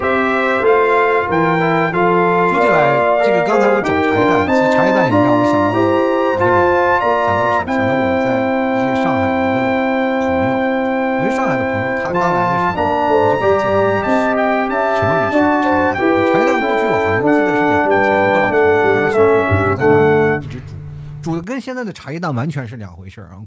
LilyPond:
<<
  \new Staff \with { instrumentName = "trumpet" } { \time 4/4 \tempo 4 = 94 e''4 f''4 g''4 f''4~ | f''2 g''4 a''4 | ais''2 a''4 ais''4 | g''1~ |
g''2. a''4 | ais''2 a''8 g''8 a''4~ | a''4 g''2 fis''4 | g''4 fis''4 e''4 fis''4 | }
  \new Staff \with { instrumentName = "horn" } { \time 4/4 c''2 ais'4 a'4 | d''4. c''8 ais'4 c''4 | d''4 c''2 d''4 | c''1~ |
c''1 | ais'8 c''8 d''4 dis''4 e''4 | d''8 c''8 b'4 a'2 | b'4 a'4. g'8 a'4 | }
  \new Staff \with { instrumentName = "trombone" } { \time 4/4 g'4 f'4. e'8 f'4~ | f'4 ais'8 gis'8 g'8 f'8 dis'4 | f'4 g'4 f'2 | e'1~ |
e'2. f'4 | d'4 g'2. | fis'4 g'4 e'4 d'4~ | d'2 cis'4 a4 | }
  \new Staff \with { instrumentName = "tuba" } { \time 4/4 c'4 a4 e4 f4 | ais2 dis'8 d'8 c'4 | d'4 e'4 f'4 ais4 | c'1~ |
c'2. f4 | ais8 a8 g4 c'4 cis'4 | d'4 e'4 cis'4 d'4 | g4 a8 g8 a8 g,8 d4 | }
>>